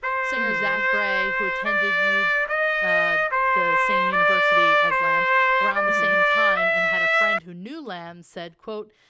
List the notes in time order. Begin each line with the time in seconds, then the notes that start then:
0.02 C5
1.64 D5
2.48 D#5
3.31 C5
4.12 D5
4.90 C5
5.74 D5
6.56 E5